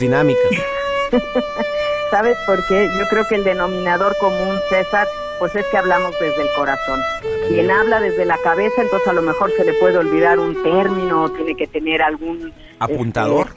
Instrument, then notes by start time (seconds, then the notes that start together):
violin
0.00 B4
0.55 C#5
1.12 D5
2.22 E5
3.35 D5
5.58 C#5
6.11 D5
6.65 E5
7.22 A4
8.32 B4
9.45 A4
10.02 G4
10.54 F#4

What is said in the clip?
dinámicas. ¿Sabes por qué? Yo creo que el denominador común, César, pues es que hablamos desde el corazón. Ah, Quien habla desde la cabeza, entonces a lo mejor se le puede olvidar un término, o tiene que tener algún Apuntador.